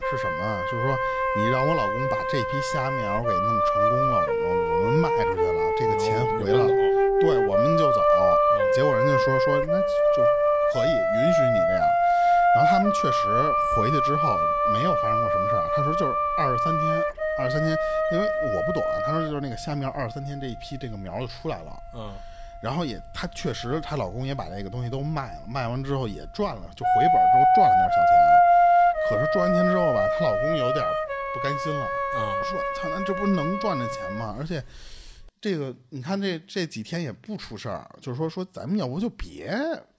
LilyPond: \new Staff \with { instrumentName = "flute" } { \time 4/4 \tempo 4 = 56 c''2. d''4 | ais'4 a'4 g'4 d''4 | c''4 d''4 e''4 f''4 | d''1 |
dis''2 f''2~ | f''1~ | f''4 fis''4 f''4 dis''4~ | dis''4 cis''2. | }